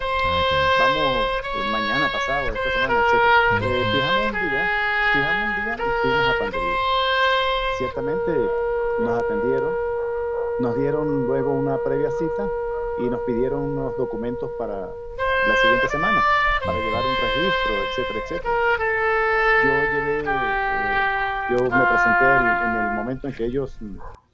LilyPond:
\new Staff \with { instrumentName = "oboe" } { \time 4/4 \tempo 4 = 83 c''2 cis''4. c''8 | ais'4 c''4 gis'2 | ais'4 c''2 ais'4~ | ais'1~ |
ais'1~ | ais'4 c''4 d''4 c''4~ | c''4. ais'8 a'2 | g'2 f'2 | }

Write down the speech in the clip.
Ah, ya. Vamos eh, mañana, pasado, esta semana, etcétera. Eh, fijamos un día, fijamos un día y fuimos a Pan de Vida. Ciertamente nos atendieron, nos dieron luego una previa cita y nos pidieron unos documentos para la siguiente semana, para llevar un registro, etcétera, etcétera. Yo llevé eh, yo me presenté en el momento en que ellos